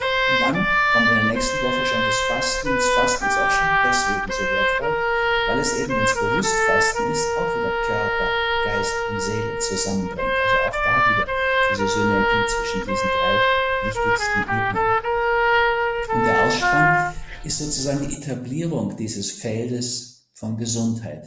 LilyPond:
\new Staff \with { instrumentName = "oboe" } { \time 4/4 \tempo 4 = 112 c''4 d''4. c''4.~ | c''4 b'4 g'2 | c''4 ais'2 c''8 ais'8 | a'4 ais'2.~ |
ais'2. c''4 | d''4 c''4 ais'2 | c''2 ais'8 gis'8 g'8 a'8 | ais'2 a'4 f'4 | }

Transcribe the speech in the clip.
Und dann kommt in der nächsten Woche schon das Fasten. Das Fasten ist auch schon deswegen so wertvoll, weil es eben, wenn es bewusst Fasten ist, auch wieder Körper, Geist und Seele zusammenbringt. Also auch da wieder diese Synergie zwischen diesen drei wichtigsten Ebenen. Und der Ausspann ist sozusagen die Etablierung dieses Feldes von Gesundheit.